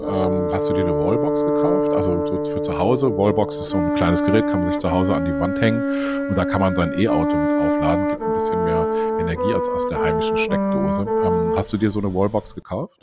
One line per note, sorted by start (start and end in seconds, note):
0.00 3.68 D3
3.68 4.81 D4
4.83 7.05 C#4
7.05 8.18 D4
8.19 9.32 A3
9.34 9.91 B3
9.93 10.47 A3
10.47 11.04 G3
11.04 11.60 A3